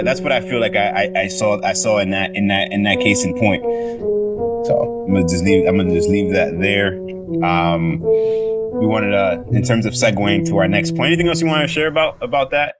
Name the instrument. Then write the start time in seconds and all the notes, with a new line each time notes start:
tuba
0.00 F#3
2.91 B3
3.61 A#3
4.00 G#3
4.37 A#3
5.09 B3
5.46 A3
5.82 G#3
6.56 F#3
7.27 E3
8.02 A3
8.72 B3
9.50 B2
10.23 E3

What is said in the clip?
that's what I feel like I, I, I saw I saw in that in that in that case in point. So I'm gonna just leave I'm gonna just leave that there. Um we wanted uh in terms of segueing to our next point. Anything else you want to share about about that